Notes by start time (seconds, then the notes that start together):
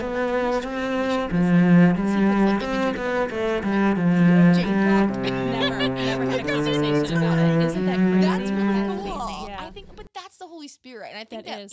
0.00 B3
0.63 C4
1.31 F3
1.95 G3
2.60 C4
2.96 B3
3.29 A3
3.63 G3
3.96 F3
4.65 G3
5.08 C3
6.42 D3
7.08 E3
7.73 F#3
8.38 G3